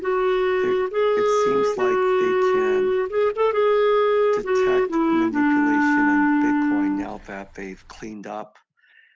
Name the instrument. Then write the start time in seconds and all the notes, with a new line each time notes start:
clarinet
0.00 F#4
0.91 G#4
1.76 F#4
3.09 G#4
3.35 A4
3.53 G#4
4.43 F#4
4.88 E4
5.31 D4